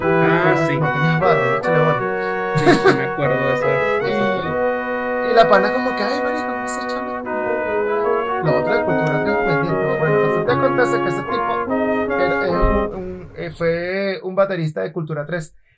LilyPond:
<<
  \new Staff \with { instrumentName = "trumpet" } { \time 4/4 \tempo 4 = 149 b'4 e''4 fis''4 e''4 | d''4 cis''2. | dis''4 e''4 fis''4 dis''4~ | dis''1~ |
dis''2 b'2 | cis''4 dis''8 f''8 fis''4 f''4 | dis''2 cis''2~ | cis''4 dis''4 f''4 dis''4 | }
  \new Staff \with { instrumentName = "horn" } { \time 4/4 g'4 b'2 cis''4 | b'4 ais'2. | b'2 cis''4 b'4~ | b'1~ |
b'2 fis'4 gis'4~ | gis'8 fis'4 gis'8 a'8 gis'4. | ais'4 gis'8 fis'8 f'2 | ais'4 gis'2. | }
  \new Staff \with { instrumentName = "trombone" } { \time 4/4 e'2 fis'4 g'4 | fis'1~ | fis'4 gis'4 fis'2~ | fis'1~ |
fis'2 dis'4. e'8~ | e'8 fis'8 dis'2~ dis'8 cis'8~ | cis'8 c'16 ais16 c'4 cis'2 | f'4 dis'4 cis'4 c'4 | }
  \new Staff \with { instrumentName = "tuba" } { \time 4/4 e4 e'4 b4 ais4 | b4 fis2. | b4 ais8 gis8 ais4 b4~ | b1~ |
b2~ b8 ais8 gis4 | ais4 b4 c'4 cis'4 | fis4 gis4 cis2 | ais4 c'4 cis'4 gis4 | }
>>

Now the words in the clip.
Ah, sí. No tenías barba, échale bola. Sí, sí me acuerdo de esa, de esa Y, foto. Y la pana como que, ay, marico, mira ese chama tan bello y tal. Los otros de Cultura 3 Independiente. Bueno, resulta que acontece que ese tipo era- es un- un- eh, fue un baterista de Cultura 3.